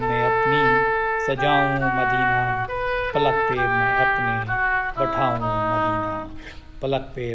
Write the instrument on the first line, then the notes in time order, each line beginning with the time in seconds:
oboe
0.00 A4
1.36 G4
1.80 F#4
2.68 B4
3.13 A4
3.55 G4
4.47 F#4
4.95 E4
5.39 D#4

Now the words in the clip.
میں اپنی سجاؤں مدینہ۔ پلک پہ میں اپنے بٹھاؤں مدینہ۔ پلک پہ